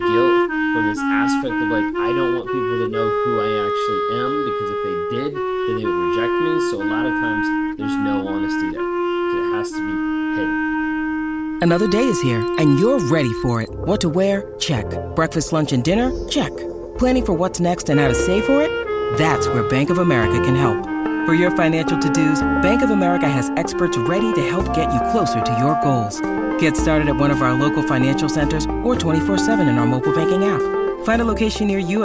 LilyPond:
\new Staff \with { instrumentName = "clarinet" } { \time 4/4 \tempo 4 = 62 f'8 dis'8 cis'8 dis'8 f'8 fis'8 gis'4~ | gis'4. fis'8 f'4 dis'4 | cis'8 dis'8 f'4 dis'2 | f'2 gis'2~ |
gis'2~ gis'8 ais'4 gis'8~ | gis'8 f'4 dis'4 cis'4.~ | cis'8 f'4 ais4. dis'4~ | dis'2 d'4 g'4 | }